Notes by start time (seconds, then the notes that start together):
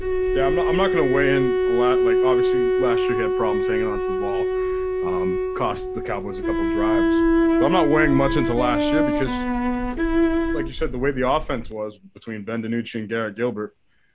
0.00 F#4
6.42 E4
8.55 D4
9.25 B3
9.97 E4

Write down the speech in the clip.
Yeah, I'm not. I'm not going to weigh in a lot. Like obviously, last year he had problems hanging onto the ball, um, cost the Cowboys a couple drives. But I'm not weighing much into last year because, like you said, the way the offense was between Ben DiNucci and Garrett Gilbert,